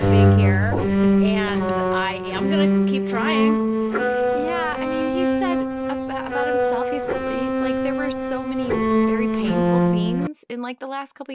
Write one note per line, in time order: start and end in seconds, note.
0.00 0.78 G2
0.79 1.57 G3
1.57 2.36 F#3
2.37 3.16 G3
3.16 3.95 A3
3.97 4.72 B3
4.72 6.30 C4
6.30 7.09 B3
7.12 8.70 C4
8.71 9.48 A3
9.48 10.27 F3